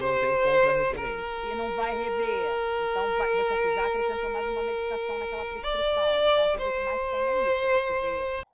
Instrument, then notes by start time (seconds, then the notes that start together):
violin
0.00 C5
0.96 A#4
5.63 D5
6.58 C5